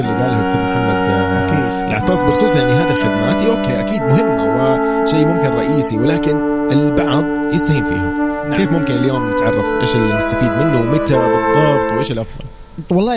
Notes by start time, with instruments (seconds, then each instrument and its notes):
0.00 bassoon F#3, clarinet C#4, oboe A#4, flute F#5
1.98 bassoon B3, clarinet D4, oboe B4
2.98 bassoon G3, flute E5
3.94 bassoon A3, clarinet C#4, oboe A4
5.90 bassoon D3, clarinet D4, flute F#5
8.16 bassoon D4
8.61 bassoon C#4
9.12 bassoon B3, oboe B4
9.60 bassoon A3
10.08 bassoon G#3, clarinet E4, flute E5
10.85 flute D5
11.09 bassoon A3, oboe A4, flute C5